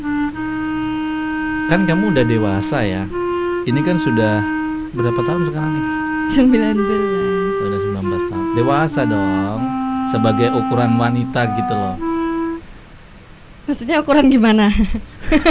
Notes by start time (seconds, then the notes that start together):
0.00 D4
0.32 D#4
3.09 F4
3.66 D#4
4.95 F4
5.53 D#4
6.45 D4
6.74 G4
8.01 F4
8.30 E4
8.88 D4
9.53 C4
11.37 B3
11.97 E4